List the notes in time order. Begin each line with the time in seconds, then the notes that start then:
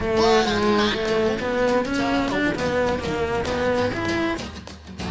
0.00 A3
0.45 G#3
0.93 A3
1.40 B3
1.85 C#4
2.31 D4
2.55 B3
2.99 A#3
3.44 B3
3.93 E4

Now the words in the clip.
What a night to hold you tight oh, on the weekend.